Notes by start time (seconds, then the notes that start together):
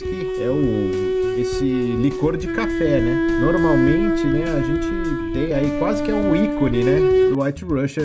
0.01 F#4
2.44 E4
5.52 D4
6.72 F#4